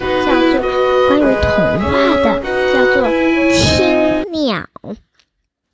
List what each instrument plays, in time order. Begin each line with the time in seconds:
0.00 double bass B3, viola D#4, horn F#4, oboe B4
0.28 viola E4
0.58 viola F#4, horn B4, oboe D#5
1.19 double bass G#3, viola G#4, oboe B4, horn D#5
1.79 double bass C#4, horn C#5, oboe E5
2.42 double bass D#4, viola F#4, horn B4, oboe F#5
3.00 double bass E4, viola E4, oboe G#5
3.34 horn C#5
3.63 double bass C4, viola D#4, horn D#5